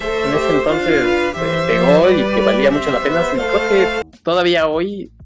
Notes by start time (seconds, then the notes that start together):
0.00 A3 A4 C5 E5
0.31 G4
0.67 D4 F4 F5
1.01 B4
1.31 E3 G4 C5 E5
1.70 F3
2.02 G3 B4 D5
2.70 C4 C5 E5
3.01 B3
3.37 A3 A4 F5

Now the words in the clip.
en ese entonces pegó y que valía mucho la pena, sino creo que todavía hoy,